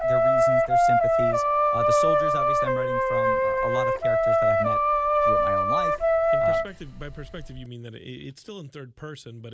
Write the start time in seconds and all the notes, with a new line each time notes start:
0.00 E5
0.68 F5
1.00 E5
1.32 D5
2.65 C5
4.01 E5
4.64 D5
5.99 E5